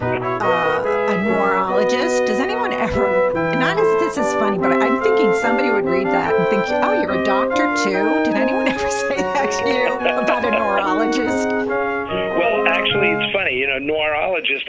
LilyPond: <<
  \new Staff \with { instrumentName = "trumpet" } { \time 4/4 \tempo 4 = 144 b'8 cis''8 dis''4 e''2 | dis''2. e''4 | g''4 c''4 d''4 e''4 | f''2 e''8 f''8 g''4~ |
g''4 dis''4 f''4 g''4 | gis''2 ais''2 | gis''2 fis''2 | f''4 dis''2 f''4 | }
  \new Staff \with { instrumentName = "horn" } { \time 4/4 fis'4 b'2 ais'4 | fis'2 b'2~ | b'4 a'4 g'2 | a'4 g'2 c''4 |
d''4 c''4. ais'4. | c''4 cis''2. | dis''4 cis''8 b'8 ais'4 gis'4~ | gis'4 ais'4 gis'2 | }
  \new Staff \with { instrumentName = "trombone" } { \time 4/4 dis'8 e'8 fis'4 gis'4 cis'4 | b2 fis'4 b4 | e'2 d'4 c'4~ | c'4 d'4 c'8 d'8 e'4 |
d'4 g'4 f'4 dis'4~ | dis'4 gis'4 fis'2~ | fis'4 f'4 fis'4 dis'4 | cis'4. c'16 ais16 c'4 gis4 | }
  \new Staff \with { instrumentName = "tuba" } { \time 4/4 b,4 b8 ais8 gis4 fis4 | b2. g8 fis8 | e4 a4 b4 c'4 | a4 b4 c'4 a4 |
b4 c'4 d'4 dis'4 | c'4 cis'4 fis8 gis8 ais4 | b4 cis'4 dis'4 c'4 | cis'4 fis4 gis4 cis4 | }
>>